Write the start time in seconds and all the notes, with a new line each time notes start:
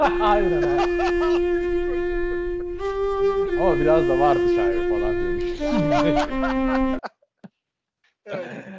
0.03 F4
2.79 G4
3.48 F4
5.58 D4
6.29 C4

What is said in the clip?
Aynen ha. asterisk koydu. Ama biraz da vardı şair falan diyormuş. Evet.